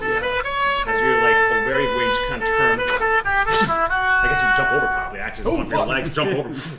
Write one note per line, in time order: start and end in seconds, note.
0.00 0.21 A4
0.21 0.43 B4
0.43 0.86 C#5
0.86 1.72 A4
1.72 2.37 B4
2.40 2.77 A4
2.77 2.99 B4
2.99 3.21 A4
3.24 3.45 G4
3.45 3.67 A4
3.67 3.88 E4
3.88 5.18 F#4